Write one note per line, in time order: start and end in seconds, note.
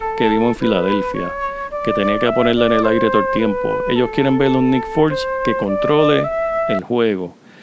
0.00 0.57 A4
0.60 1.13 B4
1.13 1.70 C#5
1.70 2.25 D5
2.25 2.53 E5
2.56 2.83 D5
2.83 3.38 C5
3.38 3.94 B4
3.94 5.07 A4
5.09 5.65 C5
5.67 6.23 D5
6.23 6.79 E5